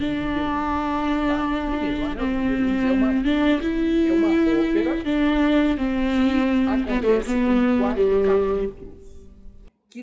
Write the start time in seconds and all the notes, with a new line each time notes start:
0.00 D4
2.17 C4
3.24 D4
3.61 E4
5.05 D4
5.77 C4
6.88 B3
7.03 A3
7.27 B3
7.96 G3